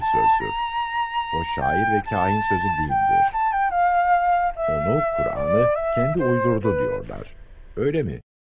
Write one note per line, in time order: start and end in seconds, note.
0.00 0.40 A5
0.40 1.60 A#5
1.60 2.02 G5
2.05 2.88 A5
2.88 3.30 G5
3.33 3.52 A5
3.52 3.70 G5
3.70 4.53 F5
4.55 5.35 E5
5.35 5.75 D5
5.75 6.16 E5
6.18 6.60 C5
6.62 7.03 B4